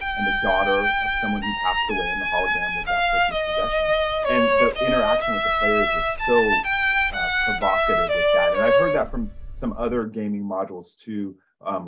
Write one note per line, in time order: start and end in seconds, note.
0.00 1.41 G5
1.41 1.89 A#5
1.89 2.84 G#5
2.86 3.31 F5
3.31 4.24 D#5
4.24 4.72 C#5
4.75 5.21 D#5
5.21 6.16 E5
6.19 6.64 A5
6.64 7.11 G5
7.13 7.61 F#5
7.61 8.08 E5
8.09 8.54 D5
8.54 9.02 C#5